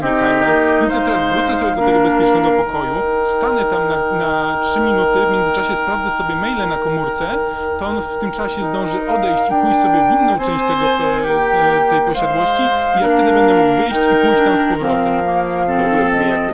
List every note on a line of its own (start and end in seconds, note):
0.00 0.44 C4
0.00 1.77 D#4
0.00 0.87 G4
0.00 0.89 D#5
0.45 0.89 A#3
0.87 1.75 G#3
0.87 1.75 C5
0.87 2.65 F5
1.75 2.63 A#3
1.75 2.62 D4
1.75 10.38 A#4
2.62 8.59 D#3
2.62 12.99 D#4
2.62 9.04 G5
8.59 9.48 D#4
9.06 9.49 F5
9.49 10.37 D4
9.49 10.37 G5
10.37 11.25 C4
10.37 11.22 C5
10.37 11.25 G#5
11.22 12.15 A#3
11.22 12.10 G4
11.22 12.14 G5
12.13 13.02 G#3
12.13 13.00 C5
12.13 13.89 F5
12.99 13.90 A#3
12.99 13.87 D4
12.99 15.65 A#4
13.88 14.78 D#3
13.88 14.32 D#4
13.88 14.77 G5
14.35 14.79 D4
14.79 16.53 F3
14.79 15.23 C4
14.79 16.11 F5
15.25 15.66 A#3
15.66 16.53 C4
15.66 16.53 A4
16.11 16.53 D#5